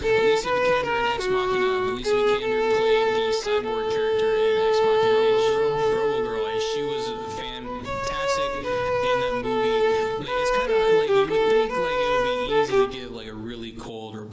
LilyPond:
\new Staff \with { instrumentName = "violin" } { \time 4/4 \tempo 4 = 149 a'4 b'4 ais'4 fis'4~ | fis'4 gis'4 a'2~ | a'8 gis'8 a'2.~ | a'1~ |
a'2. b'8 cis''8~ | cis''4. b'2 a'8~ | a'4. b'4 a'4 g'8 | a'4 b'2 a'8 g'8 | }